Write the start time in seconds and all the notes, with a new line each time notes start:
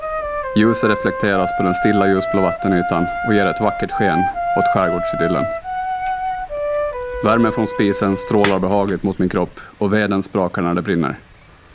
0.00 D#5
0.22 D5
0.42 C5
1.30 F5
2.14 E5
2.58 F5
3.89 G5
4.33 F5
4.74 E5
5.61 F#5
6.48 D5
6.91 B4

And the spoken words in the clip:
Ljuset reflekteras på den stilla ljusblå vattenytan och ger ett vackert sken åt skärgårdsidyllen. Värmen från spisen strålar behagligt mot min kropp och veden sprakar när det brinner.